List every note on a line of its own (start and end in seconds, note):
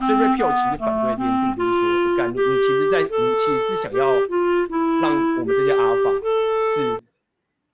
0.00 0.37 C4
0.37 0.76 B3
0.79 1.16 A3
1.16 1.55 C4
1.56 2.33 F4
2.33 3.09 G4
3.09 3.87 A4
3.91 4.28 G4
4.28 4.67 F4
4.69 5.44 E4
5.44 6.21 G4
6.21 6.99 A4